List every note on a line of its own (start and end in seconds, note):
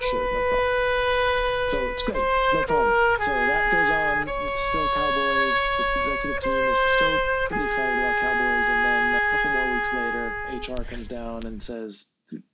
0.00 2.13 B4
2.13 2.66 C5
2.68 3.18 A#4
3.18 4.25 G#4
4.26 6.40 C#5
6.42 7.49 C5
7.50 10.71 G#4